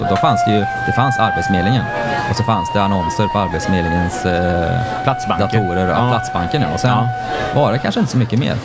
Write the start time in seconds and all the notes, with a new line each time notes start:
0.00 F5
0.59 G5
1.74 G#5
2.34 A#5
3.50 G#5
4.09 F#5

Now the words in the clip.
Och då fanns det ju, det fanns Arbetsförmedlingen. Och så fanns det annonser på Arbetsförmedlingens eh, Platsbanken. datorer, ja. Ja. Platsbanken ja. Och sen Ja. var det kanske inte så mycket mer.